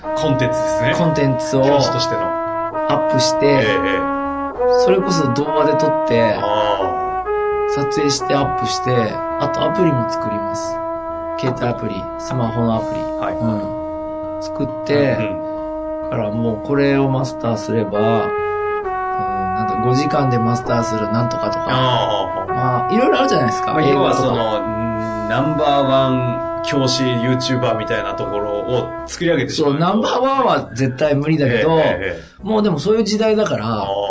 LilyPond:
\new Staff \with { instrumentName = "trombone" } { \time 4/4 \tempo 4 = 66 dis'2 e'4 dis'4 | cis'4 b8 cis'8 dis'4 e'8 fis'8 | gis'4 fis'4 e'2~ | e'2 dis'2~ |
dis'2.~ dis'8. gis'16~ | gis'8. fis'2 e'4~ e'16~ | e'8. fis'2 e'4~ e'16~ | e'1 | }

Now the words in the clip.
コンテンツですね。う、コンテンツを教師としての。アップして、ええそれこそ動画で撮っええて、あ撮影してアップして、あとアプリも作ります。携帯アプリ、スマホのアプリ。あ。はい。うん。作っうて、んだからもうこれをマスターすれば、うん、なんだ、5時間でマスターするなんとかとか、ああ。まあ、いろいろあるじゃないですか。まあ、要はその、んナンバーワン教師 YouTuber みたいなところを作り上げてしまうと。そう、ナンバーワンは絶対無理だけど、ええええもうでもそういう時代だから、ああ、